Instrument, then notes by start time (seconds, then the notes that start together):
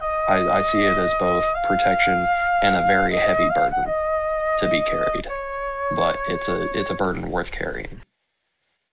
flute
0.00 D#5
1.54 F5
3.10 D#5
3.49 F5
3.70 F#5
3.85 D#5
5.28 C#5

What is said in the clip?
I, I see it as both protection and a very heavy burden to be carried, but it's a it's a burden worth carrying.